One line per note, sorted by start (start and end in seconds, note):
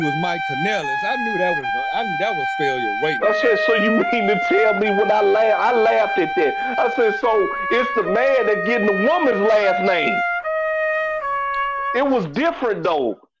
0.00 0.80 G5
0.81 1.61 G#5
1.62 3.21 G5
3.21 4.00 D#5
4.00 4.80 F5
4.84 7.23 G5
7.23 8.03 C#5
8.04 9.61 D#5
9.61 10.41 F5
10.43 11.20 D#5
11.20 12.00 C#5